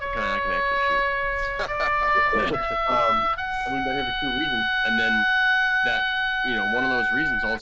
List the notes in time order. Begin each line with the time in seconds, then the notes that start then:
0.00 C#5
1.67 D5
2.52 E5
3.36 F#5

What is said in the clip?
the kind I can actually shoot um, I moved down here for two reasons, and then that you know one of those reasons all of a